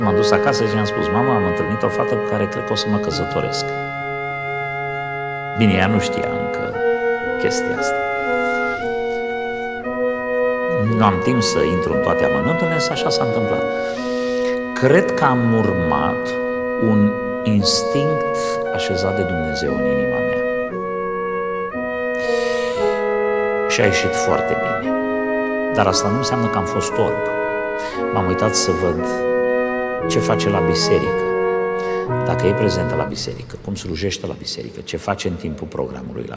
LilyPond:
<<
  \new Staff \with { instrumentName = "trumpet" } { \time 4/4 \tempo 4 = 58 dis''2. f''4~ | f''2~ f''8 fis''4 f''8~ | f''8 fis''4 dis''4 cis''4 dis''8 | e''8 fis''4 dis''2~ dis''8~ |
dis''4 cis''4 fis''4 dis''4 | cis''4 dis''4 e''4 fis''8 e''8 | dis''4 cis''4 b'4 cis''4 | dis''4 cis''2 b'4 | }
  \new Staff \with { instrumentName = "horn" } { \time 4/4 c''2. cis''4~ | cis''1~ | cis''4. b'4 ais'4 b'8~ | b'8 cis''4 b'2~ b'8~ |
b'4 cis''2 b'4 | ais'4 b'2 cis''4 | gis'2. fis'4~ | fis'4 gis'4 fis'2 | }
  \new Staff \with { instrumentName = "trombone" } { \time 4/4 gis'1~ | gis'2~ gis'8 ais'4 gis'8~ | gis'8 fis'2.~ fis'8~ | fis'1~ |
fis'1~ | fis'2 gis'4 fis'4 | dis'4 e'4 dis'4 cis'4 | b4. ais16 gis16 ais4 dis'4 | }
  \new Staff \with { instrumentName = "tuba" } { \time 4/4 gis2. cis4~ | cis4. b4 ais8 b8 cis'8 | b8 ais4 b4 fis4 b8~ | b8 ais4 b2~ b8~ |
b4 ais2 b4 | fis4 b8 ais8 gis4 ais4 | c'4 cis'4 gis4 ais4 | b4 e4 fis4 b,4 | }
>>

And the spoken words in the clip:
M-am dus acasă și am spus, mama, am întâlnit o fată cu care cred că o să mă căsătoresc. Bine, ea nu știa încă chestia asta. Nu am timp să intru în toate amănunturile, însă așa s-a întâmplat. Cred că am urmat un instinct așezat de Dumnezeu în inima mea. Și a ieșit foarte bine. Dar asta nu înseamnă că am fost orb. M-am uitat să văd ce face la biserică, dacă e prezentă la biserică, cum slujește la biserică, ce face în timpul programului la